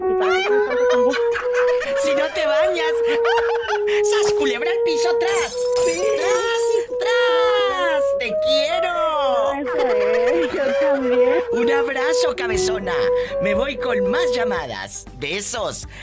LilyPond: \new Staff \with { instrumentName = "horn" } { \time 4/4 \tempo 4 = 131 fis'4 gis'8 b'4 ais'8 b'4 | cis''4 dis''4 ais'2 | gis'2 ais'2 | b'4 cis''8 b'8 ais'4 b'4~ |
b'4 cis''4 dis''4 e''8 dis''8 | cis''4 b'2 cis''4 | b'4 ais'4 b'4 fis'4 | b'4 cis''4 b'2 | }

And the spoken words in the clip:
¿Y para qué tienes tanto champú? Si no te bañas. ¡Sas, culebra al piso atrás! ¡Tras! ¡Tras! ¡Te quiero! Eso es, yo también. Un abrazo, cabezona. Me voy con más llamadas. Besos.